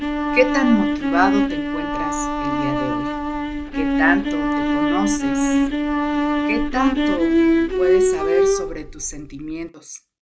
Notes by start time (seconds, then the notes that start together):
0.00 D4
1.01 C#4
1.49 D4
3.73 C#4
4.24 D4
5.19 C#4
5.70 D4
6.73 C4
6.96 D4
7.18 E4
7.70 F#4
8.18 G4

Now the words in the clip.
¿qué tan motivado te encuentras el día de hoy? ¿Qué tanto te conoces? ¿Qué tanto puedes saber sobre tus sentimientos?